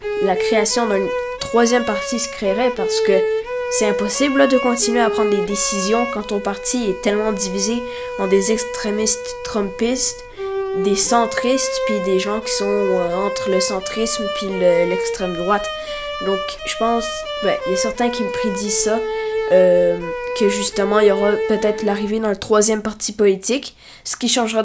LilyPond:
\new Staff \with { instrumentName = "violin" } { \time 4/4 \tempo 4 = 87 gis'8 a'8 b'4 cis''4. b'8 | a'4 b'4 cis''4 gis'4 | cis''4 b'2.~ | b'2. g'4 |
c''2 b'4 c''4 | d''4 ais'4 dis''4 d''4 | dis''4 d''8 c''8 b'4 a'4~ | a'4 b'4 a'2 | }